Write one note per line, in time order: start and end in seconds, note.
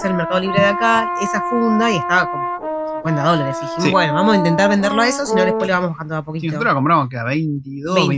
0.00 0.44 E4
0.44 2.61 F4
2.61 3.04 D#4
3.04 3.90 E4
3.90 4.78 D4
4.78 5.22 C#4
5.26 5.70 A3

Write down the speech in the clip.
ser el Mercado Libre de acá esa funda y estaba como 50 dólares. Y dijimos, Sí. bueno, vamos a intentar venderlo a eso, si no después le vamos bajando a Sí, poquito. nosotros la compramos que a 22, 28.